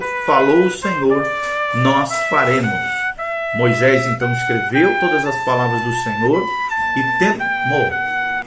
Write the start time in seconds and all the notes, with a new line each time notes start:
0.00 B4
0.82 C5
1.09 D5
2.09 E5
2.62 F#5
3.17 E5
4.20 F#5
4.73 G5
5.25 A5
6.32 B5
6.70 A5
7.38 G5
7.91 F#5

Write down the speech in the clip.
falou o Senhor, nós faremos. Moisés então escreveu todas as palavras do Senhor e tendo. Mo,